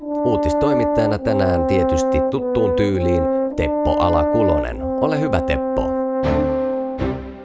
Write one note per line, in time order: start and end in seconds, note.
0.00 1.17 D4
1.17 2.34 C4
2.34 2.93 B3
2.93 3.51 C4
3.51 4.68 D4
4.69 7.03 C4